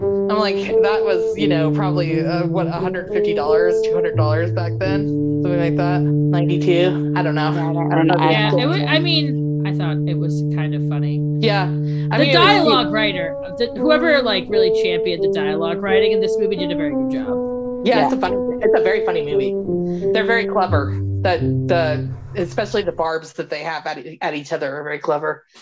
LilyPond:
\new Staff \with { instrumentName = "tuba" } { \time 4/4 \tempo 4 = 87 g4 a4 d4 e4 | fis8 gis8 a4 a,4 d4~ | d1~ | d1~ |
d2 d'4 cis'4 | b4 a4 g4 a4 | d'8 c'8 b4 c'8 b8 a4 | g8 f8 g4 g,4 c4 | }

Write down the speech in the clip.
I'm like, that was, you know, probably uh, what, $150, $200 back then, something like that. 92. I don't know. Yeah, I don't, I don't know. I Yeah, don't it know was. I mean, I thought it was kind of funny. Yeah. I the mean, it was- dialogue writer, the, whoever like really championed the dialogue writing in this movie did a very good job. yeah, Yeah. it's a funny, it's a very funny movie. They're very clever. That the especially the barbs that they have at, at each other are very clever.